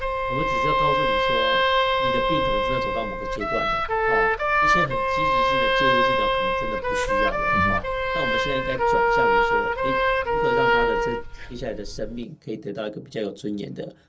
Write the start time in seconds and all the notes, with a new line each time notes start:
0.00 C5
3.39 E5
3.88 A4
4.38 D5
4.89 C5
6.82 B4
7.07 C5
7.31 D5
7.83 C5
8.78 A#4
9.76 C5
10.25 A#4